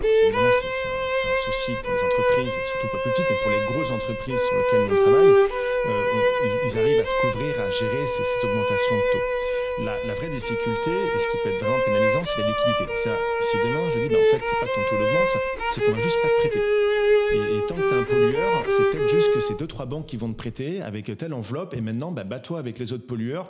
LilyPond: \new Staff \with { instrumentName = "violin" } { \time 4/4 \tempo 4 = 98 a'8 b'8 c''2 b'4 | c''2. b'4 | g'4 b'2 a'8 c''8 | b'1~ |
b'4 ais'2 c''4 | d''4 ais'2 a'8 ais'8 | c''4. ais'16 gis'16 ais'4 gis'4~ | gis'4 g'8 gis'8 ais'8 g'8 gis'4 | }